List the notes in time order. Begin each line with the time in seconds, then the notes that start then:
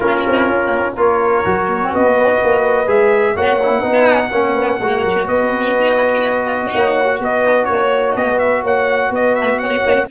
0.00 A#3 C#4 F4 A#4
0.27 C4
0.49 C#4
0.93 A#3 F4 A#4
0.99 C#5
1.44 F#3 F#4
1.90 B3 B4 D#5
2.43 A#3
2.87 G#3 G#4 E5
3.35 A#3 F#4 C#5 F#5
3.62 E4
3.80 B3 D#4 B4
4.31 A#3 C#4 C#5
4.54 B4
4.80 G#3 F#4 A#4
5.04 F#3
5.27 B3 B4 D#5
6.72 A#3 C#5 F#5
7.19 B3 B4 D#5
7.64 A#3 C#5
7.71 C#5
8.15 B3 B4 D#5
8.38 E5
8.62 A#3 C#5 F#5
9.10 B3 B4 D#5
9.35 E5
9.59 C#5 F#5
9.85 A#3